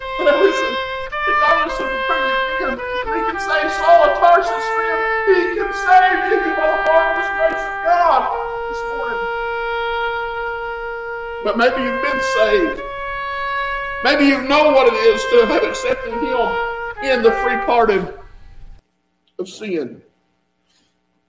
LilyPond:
\new Staff \with { instrumentName = "oboe" } { \time 4/4 \tempo 4 = 108 c''2 d''4 c''4~ | c''4 b'8 a'8 g'2 | a'2 g'2~ | g'2. ais'4~ |
ais'1~ | ais'4 c''2 cis''4~ | cis''2 c''2~ | c''4 ais'4. gis'8 g'4 | }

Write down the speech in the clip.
Listen, regardless of where you've been. If he can save Saul of Tarsus, friend, he can save you by the marvelous grace of God this morning. But maybe you've been saved. Maybe you know what it is to have accepted him in the free pardon of sin.